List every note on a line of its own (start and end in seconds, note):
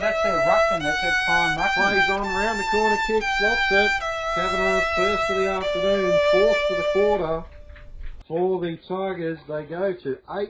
0.00 0.80 E5
0.80 1.57 F#5
1.57 2.17 G5
2.23 3.20 A5
3.20 4.00 G5
4.00 5.60 E5
5.61 7.21 D5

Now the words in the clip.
That's their ruckman. That's their prime ruckman. Plays on, round the corner kick, slots it. Kavanagh's first for the afternoon, fourth for the quarter. For the Tigers, they go to